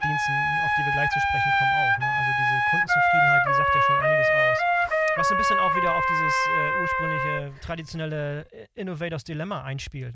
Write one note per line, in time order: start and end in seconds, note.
0.00 1.10 G#5
1.10 1.97 G5
2.00 2.86 G#5
2.88 3.45 F5
3.45 4.01 C#5
4.01 4.58 D#5
4.58 4.87 F5
4.90 5.16 D#5
5.16 5.73 C#5
5.73 7.46 C5